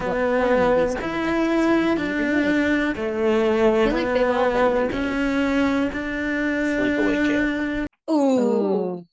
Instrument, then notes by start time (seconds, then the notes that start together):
cello
0.00 B3
1.01 E4
1.97 D4
2.95 A3
3.91 B3
4.92 C#4
5.92 D4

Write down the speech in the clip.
what horror movies we would like to see be remade. I feel like they've all been remade. Sleepaway Camp. Ooh,